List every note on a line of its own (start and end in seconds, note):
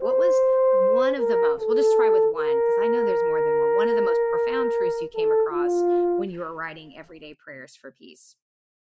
0.00 1.18 C5
1.18 1.57 A#4
1.58 2.35 A4
2.35 5.11 A#4
5.14 5.50 A4
5.50 6.29 F4